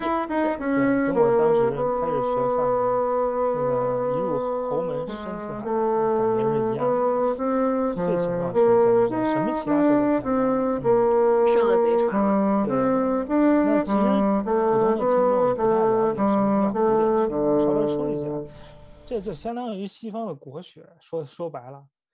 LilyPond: \new Staff \with { instrumentName = "bassoon" } { \time 4/4 \tempo 4 = 104 e'8 dis'8 cis'4 ais4 b4~ | b1~ | b8. gis4 a2 b16~ | b8. c'4 f4 ais4 dis'16~ |
dis'8. d'4 c'4 ais4~ ais16~ | ais4 g4 c'4 d'4 | g4 a4 b4 a4 | g4 a4 d2 | }